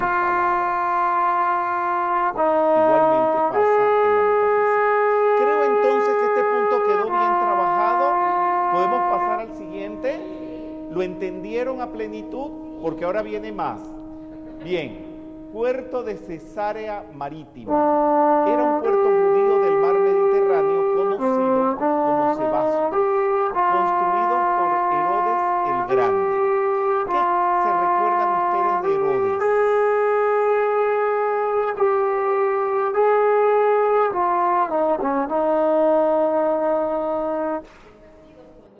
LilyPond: \new Staff \with { instrumentName = "trombone" } { \time 4/4 \tempo 4 = 51 f'2 dis'4 gis'4~ | gis'2 f'2 | dis'1~ | dis'2. d'4 |
g'2 c'8 d'8 dis'8 g'8 | f'2 g'4 f'4~ | f'8 g'8 gis'2 g'4 | gis'4 f'8 dis'16 cis'16 dis'2 | }